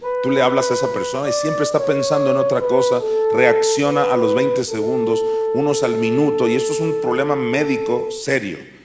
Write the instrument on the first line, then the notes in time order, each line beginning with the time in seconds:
horn
0.01 B4
1.23 D5
1.76 C#5
2.59 B4
2.99 A4
3.83 B4
4.67 A4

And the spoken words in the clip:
Tú le hablas a esa persona y siempre está pensando en otra cosa, reacciona a los 20 segundos, unos al minuto, y esto es un problema médico serio.